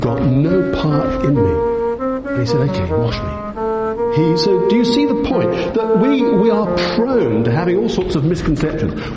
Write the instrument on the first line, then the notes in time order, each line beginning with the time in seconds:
bassoon
0.00 C#3
0.43 C#4
0.89 C4
1.34 A#3
1.97 C4
2.23 C#4
2.46 A#3
2.66 F#3
2.88 D#3
3.09 G#3
3.54 A3
3.95 A#3
5.30 F3
5.75 A3
6.17 A#3
6.62 F3
7.06 A#2